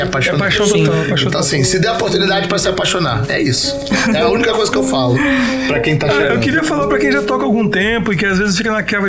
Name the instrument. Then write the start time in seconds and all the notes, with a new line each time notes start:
tuba
0.00 F#3
0.53 G#3
1.02 C#3
1.56 F#3
2.08 F3
2.61 F#3
3.11 C#3
3.63 C#4
3.90 C4
4.17 A#3
4.71 C4
5.21 C#4
5.46 C4
5.73 A#3
6.02 G#3
6.27 F#3
6.51 D#3
6.78 G#3